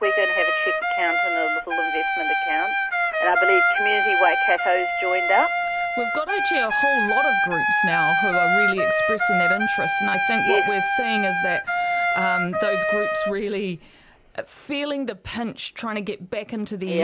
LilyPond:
\new Staff \with { instrumentName = "trumpet" } { \time 4/4 \tempo 4 = 144 dis''2 f''2 | g''2. f''8 dis''8 | f''4 g''2 f''4~ | f''2. g''4 |
gis''4 g''4 gis''4 g''4 | f''4 dis''4 f''4 g''4~ | g''1 | f''2 dis''2 | }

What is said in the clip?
We're going to have a check account and a little investment account. And I believe Community Waikato's joined up. We've got actually a whole lot of groups now who are really expressing that interest. And I think Yes. what we're seeing is that um, those groups really feeling the pinch, trying to get back into the Yeah.